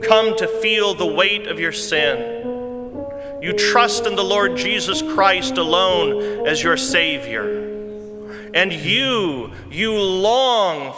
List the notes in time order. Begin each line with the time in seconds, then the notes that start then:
0.00 A3
0.96 G#3
1.96 A#3
2.42 B3
2.94 C#4
3.46 G#3
3.94 A#3
4.40 B3
4.91 D#4
5.16 C#4
5.40 C4
5.64 A#3
5.89 G#3
6.37 A#3
6.63 C4
6.88 C#4
7.37 G#3
8.83 C#3